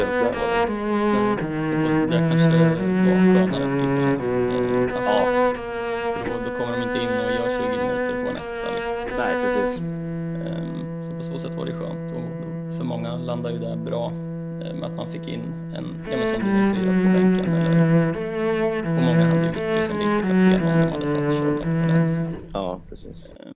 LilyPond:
\new Staff \with { instrumentName = "cello" } { \time 4/4 \tempo 4 = 86 b8 ais8 gis4 dis4 e4 | fis4 cis4 b,4 b4 | ais4 b2. | ais4 b4 e2~ |
e1~ | e2. a8 g8 | fis4 e4 a4 e4 | a8 gis8 fis8 e8 d4 e4 | }